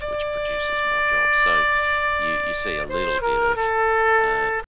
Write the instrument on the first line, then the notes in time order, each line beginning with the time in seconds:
oboe
0.00 D5
2.89 C5
3.21 A#4
3.56 A4